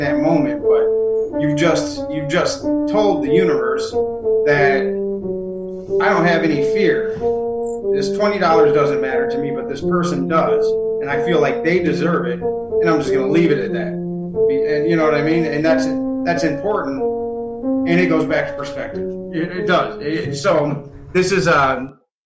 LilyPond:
\new Staff \with { instrumentName = "tuba" } { \time 4/4 \tempo 4 = 92 d'4 a4 d'4 cis'4 | d'4 a4 ais8 a8 g4 | fis4 g4 a4 ais4 | g4 a4 ais4 f4 |
a4 ais4 f4 ais8 a8 | g4 f4 a4 ais4 | c'4 cis'4 ais4 c'4 | cis'4 fis4 gis4 cis4 | }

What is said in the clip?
that moment, but you've just you've just told the universe that I don't have any fear this $20 doesn't matter to me, but this person does. And I feel like they deserve it. And I'm just going to leave it at that. And you know what I mean? And that's, that's important. And it goes back to perspective. It, it does. It, so this is, um,